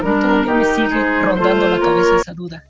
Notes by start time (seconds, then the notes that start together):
0.00 G3 D4 A#4
0.45 D#3 D#4 G4
0.89 G#3 G#4 C5
1.35 A3 F4 C5
1.79 A#3 A#4 C#5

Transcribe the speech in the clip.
A mí todavía me sigue rondando la cabeza esa duda.